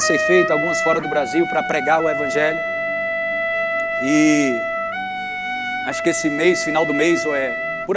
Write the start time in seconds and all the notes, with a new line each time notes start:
0.00 D#5
0.49 E5
1.02 F#5
1.99 E5
4.92 F#5
5.91 E5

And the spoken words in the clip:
ser feitas, algumas fora do Brasil, para pregar o Evangelho. E acho que esse mês, final do mês, ou é por